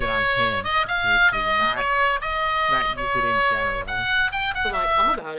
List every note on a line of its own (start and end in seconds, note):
0.00 0.64 C#5
0.64 0.86 D#5
0.87 1.31 F5
1.31 1.75 D#5
1.75 2.20 C#5
2.21 2.96 D#5
2.96 3.84 C#5
3.87 4.31 F#5
4.32 4.54 G5
4.54 4.72 F#5
4.72 5.17 E5